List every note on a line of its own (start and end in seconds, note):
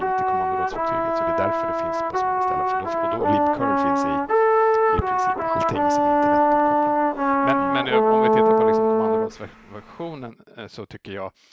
0.00 0.71 F#4
0.74 2.13 E4
2.13 2.84 F#4
2.84 3.20 E4
3.22 3.57 D4
3.57 4.29 C#4
4.29 5.00 A4
5.00 5.36 F#4
5.37 5.73 E4
5.73 7.16 D4
7.16 7.87 C#4
7.87 9.30 A3